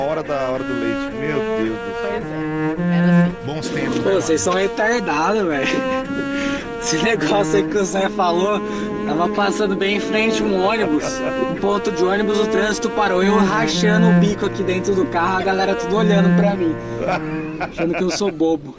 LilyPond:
\new Staff \with { instrumentName = "cello" } { \time 4/4 \tempo 4 = 109 ais8 c'8 cis'4 a4 ais4 | dis4 f4 ais2~ | ais2 c'4 cis'4 | ais4 dis4 gis2~ |
gis2 a4 ais4 | c'4 ais4 a4 ais4 | g8 dis8 f4 ais,2 | ais4 f4 ais,4 dis4 | }